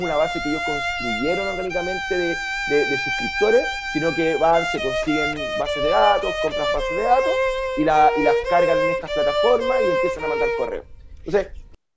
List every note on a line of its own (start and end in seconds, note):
0.00 1.69 F5
1.69 4.52 G5
4.53 4.77 F5
4.77 5.05 D#5
5.07 5.35 F5
5.36 5.64 D#5
5.65 6.21 D5
6.21 6.49 D#5
6.51 6.77 D5
6.77 7.90 C5
7.92 8.44 A#4
8.44 9.01 C5
9.07 9.59 D5
9.59 10.16 C5
10.18 10.75 A#4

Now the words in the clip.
una base que ellos construyeron orgánicamente de, de, suscriptores, sino que van, se consiguen bases de datos, compras bases de datos y, la, y las cargan en estas plataformas y empiezan a mandar correos. Entonces,